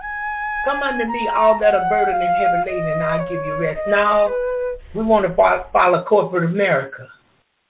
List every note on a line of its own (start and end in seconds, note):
0.00 1.06 G#5
1.07 1.60 A#5
1.61 2.12 F#5
2.12 2.65 F5
2.66 3.18 D#5
3.18 3.71 C#5
3.73 4.26 D#5
4.26 4.79 B4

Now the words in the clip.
Come unto me, all that are burdened and heavy laden, and I'll give you rest. Now, we want to follow corporate America.